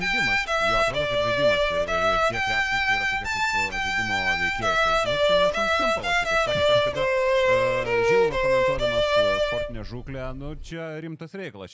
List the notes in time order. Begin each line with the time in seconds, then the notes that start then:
0.00 G5
0.46 E5
0.94 D5
1.87 E5
2.32 G5
3.24 A5
3.71 G5
4.61 E5
5.05 D5
5.53 E5
6.03 F5
6.25 E5
6.47 D5
6.95 C5
7.84 A#4
8.32 C5
8.78 D5